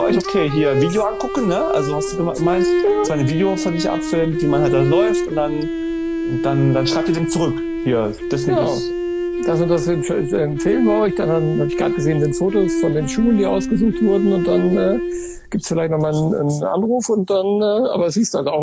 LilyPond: \new Staff \with { instrumentName = "viola" } { \time 4/4 \tempo 4 = 125 f'8 g'8 gis'4 g'2~ | g'4 f'4 dis'2~ | dis'4 f'2 e'4~ | e'1~ |
e'4 f'2.~ | f'2 e'4 f'4~ | f'2 e'4 c'4~ | c'4 f'2. | }